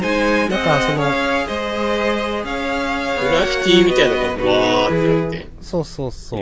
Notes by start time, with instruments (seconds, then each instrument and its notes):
0.00 cello G#3, viola D#4, violin C5 G#5
0.49 cello C4, viola G#4, violin D#5 F#5
0.96 cello C#4, violin C#5 F5
1.47 cello G#3, violin C5 D#5
2.43 cello C#4, violin C#5 F5
3.15 cello B3
3.37 cello A#3, viola F#4, violin F#5
3.65 cello F#3
3.87 cello B3, violin B4 D#5
4.36 cello B2, viola D#4, violin F#4 B4
4.86 cello E3, viola E4, violin G#4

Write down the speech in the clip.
なんかその、グラフィティみたいのがわーってなって。そうそうそう。